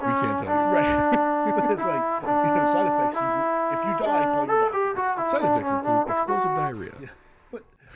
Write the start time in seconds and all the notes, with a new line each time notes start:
0.00 C#4
0.46 D4
1.77 E4
2.25 D4
3.13 E4
4.05 D4
4.47 A4
4.72 G4
4.96 F#4
5.17 E4
5.39 D4
5.61 C#4
5.83 D4
6.08 E4
6.27 F#4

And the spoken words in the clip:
We can't tell you. Right. but it's like, you know, side effects include if you die, call your doctor. Side effects include explosive diarrhea, But